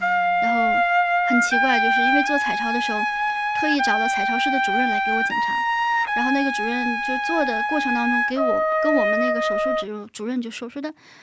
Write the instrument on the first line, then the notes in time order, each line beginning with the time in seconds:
trumpet
0.00 F5
1.51 G5
2.24 G#5
3.78 G5
5.30 A#5
6.06 G#5
8.35 D#5